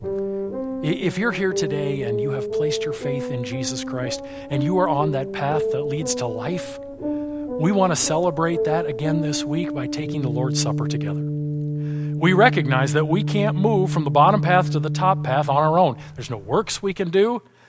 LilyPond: \new Staff \with { instrumentName = "tuba" } { \time 4/4 \tempo 4 = 120 g4 c'4 fis4 g4 | gis4 a4 b4 c'4 | cis'4 d'4 g4 a4 | b4 cis'4 d'4 b4 |
cis'4 a4 d'2 | d1~ | d1~ | d1 | }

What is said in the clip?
If you're here today and you have placed your faith in Jesus Christ and you are on that path that leads to life, we want to celebrate that again this week by taking the Lord's Supper together. We recognize that we can't move from the bottom path to the top path on our own. There's no works we can do,